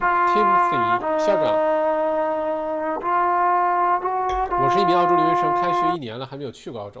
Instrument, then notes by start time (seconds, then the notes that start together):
trombone
0.00 F4
1.00 D#4
3.01 F4
4.01 F#4
4.50 F4